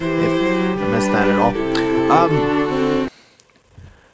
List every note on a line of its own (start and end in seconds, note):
0.00 0.38 E3
0.00 0.77 E4
0.00 2.30 G4
0.00 0.76 C5
0.40 0.77 F#3
0.77 1.54 G3
0.77 1.54 D4
0.77 1.53 B4
1.53 2.27 C3
1.53 2.31 E4
1.53 3.07 A4
2.27 3.04 D3
2.27 2.68 D4
2.27 3.07 F#4
2.68 3.07 C4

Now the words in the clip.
if I missed that at all. Um,